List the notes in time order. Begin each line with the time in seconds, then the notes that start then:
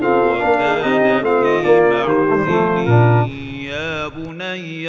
0.00 C4 F4 A4 F5
0.38 A#3 D4 A#4
0.62 G#4
0.81 C4 D#4 G4 D#5
1.21 A3 C4 F4 F5
1.44 D#5
1.63 A#3 D5
2.04 D#3 G4 C5
2.29 A3
2.36 G3
2.47 F3 A3 F4
2.85 A#2 D4 A#4